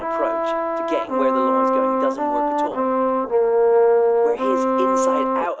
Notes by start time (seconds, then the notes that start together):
0.00 E4
1.08 C4
2.16 D4
2.74 C4
3.28 A#3
4.36 C4